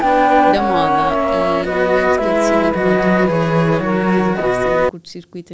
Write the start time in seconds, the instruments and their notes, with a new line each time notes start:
0.00 cello B3 D4, saxophone B4, flute G5
0.55 cello A#3 C#4, saxophone C#5, flute F#5
1.09 flute E5
1.63 cello B3 F#4, saxophone B4, flute D#5
2.17 cello G#3 E4, flute E5
2.73 cello F#3 F#4, flute D#5
3.27 cello E3 G#4, flute C#5
3.79 cello F#3 F#4, saxophone A#4
4.35 saxophone B4, flute D#5
4.41 cello B2
4.66 cello B3